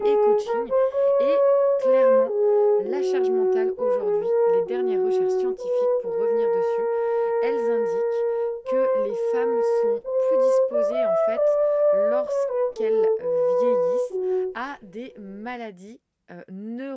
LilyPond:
\new Staff \with { instrumentName = "horn" } { \time 4/4 \tempo 4 = 132 gis'4 ais'8 c''8 cis''2 | c''4 gis'4~ gis'16 fis'4.~ fis'16~ | fis'16 b'8 gis'8 ais'4 fis'4.~ fis'16~ | fis'16 b'4 ais'2~ ais'8.~ |
ais'2. c''4 | ais'2 c''4. d''8 | e''4 d''2 cis''8 b'8 | a'4 b'2 fis'4 | }